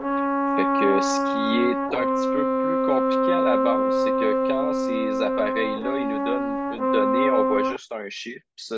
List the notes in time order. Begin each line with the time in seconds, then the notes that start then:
0.00 C#4
1.94 C4
5.81 C#4
6.77 C4